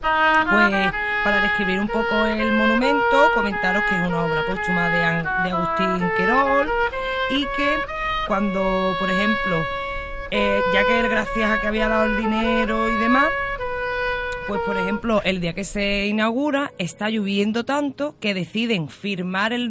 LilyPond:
\new Staff \with { instrumentName = "oboe" } { \time 4/4 \tempo 4 = 128 dis'4 f'8 g'8 gis'2 | ais'4 c''4 ais'4. gis'8~ | gis'8. ais'4 gis'4. fis'8 e'16~ | e'8. a'4 gis'8 ais'8 c''4 cis''16~ |
cis''8. dis''4 cis''2~ cis''16~ | cis''2 b'2 | cis''4 b'4 a'8 b'8 cis''4~ | cis''4 b'2 ais'4 | }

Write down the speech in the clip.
pues para describir un poco el monumento, comentaros que es una obra póstuma de, de Agustín Querol y que cuando, por ejemplo, eh, ya que él gracias a que había dado el dinero y demás, pues por ejemplo, el día que se inaugura está lloviendo tanto que deciden firmar el